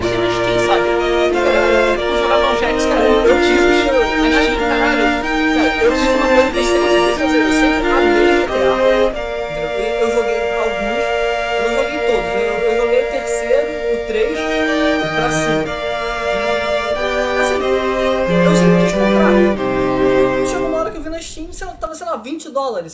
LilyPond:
<<
  \new Staff \with { instrumentName = "violin" } { \time 4/4 \tempo 4 = 92 d''4. dis''8 f''4 d''4 | dis''4 f''4 g''4 f''4 | g''4 a''4 ais''4 g''4 | f''4 dis''4 f''2~ |
f''1~ | f''2 g''2 | f''2 g''4 dis''4 | d''2 c''2 | }
  \new Staff \with { instrumentName = "violin" } { \time 4/4 ais'2 c''4 ais'4~ | ais'8 a'8 ais'2.~ | ais'4 c''4 d''4 ais'4~ | ais'4 c''4 d''2~ |
d''1~ | d''2 dis''8 d''8 dis''4 | d''2. c''4~ | c''4 b'4 g'2 | }
  \new Staff \with { instrumentName = "viola" } { \time 4/4 f'1 | dis'4 f'4 dis'4 ais4 | dis'2 f'4 dis'4 | f'4 g'8 gis'8 ais'2~ |
ais'1~ | ais'1~ | ais'2 g'2 | gis'4 g'8 f'8 dis'2 | }
  \new Staff \with { instrumentName = "cello" } { \time 4/4 ais,4 ais4 a4 ais4 | c'4 d'4 dis'4 d'4 | dis'4 c'4 ais4 dis'4 | d'4 c'4 ais2~ |
ais1~ | ais2 dis'4 dis4 | ais2 b4 c'4 | f4 g4 c2 | }
>>